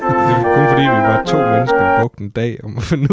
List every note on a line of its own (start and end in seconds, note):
0.00 0.41 C4
0.00 0.82 F4
0.00 0.41 A4
0.00 0.42 A5
0.42 0.84 A#3
0.42 0.83 D5
0.42 1.24 G5
0.82 1.23 C4
0.82 1.22 E4
0.82 1.03 C5
1.03 1.24 A#4
1.23 1.64 F3
1.23 1.65 C4
1.23 1.66 G#4
1.23 1.65 F5
1.65 2.03 A#3
1.65 2.03 C#4
1.65 2.03 A#4
1.65 2.03 G5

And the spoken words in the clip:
Det er kun fordi, vi var to mennesker, der brugte en dag om at finde